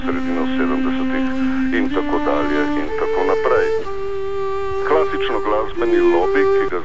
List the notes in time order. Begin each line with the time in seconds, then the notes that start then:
0.00 C4
1.90 D4
2.87 A4
3.84 G4
5.75 F4
6.22 G4